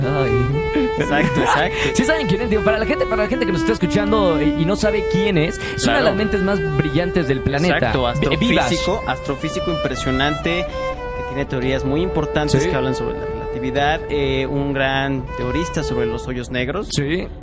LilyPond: \new Staff \with { instrumentName = "violin" } { \time 4/4 \tempo 4 = 118 g'4 a'4 b'4 a'4~ | a'4 g'8 fis'4 e'4 d'8~ | d'4. a'4 g'4.~ | g'2.~ g'8 c''8~ |
c''2~ c''8 d''4 e''8~ | e''8 d''8 c''8 b'4 a'4.~ | a'1~ | a'2 b'4 a'4 | }